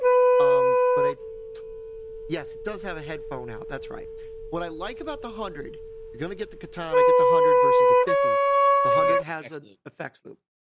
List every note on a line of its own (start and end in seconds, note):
0.00 1.14 B4
1.14 6.91 A4
6.91 8.05 B4
8.05 9.20 C#5